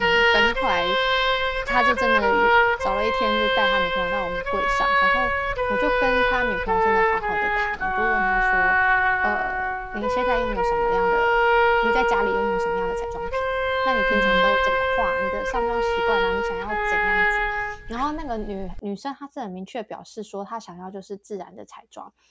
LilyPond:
\new Staff \with { instrumentName = "oboe" } { \time 4/4 \tempo 4 = 108 ais'4 c''2 cis''8 c''8 | ais'4 c''2. | cis''2 b'2 | a'4 gis'4 fis'2~ |
fis'2 b'4 ais'4~ | ais'1 | c''1 | ais'2 gis'2 | }